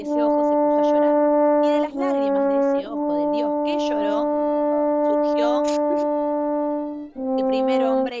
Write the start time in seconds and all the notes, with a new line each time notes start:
0.00 D4
1.88 C#4
2.84 D4
7.15 C4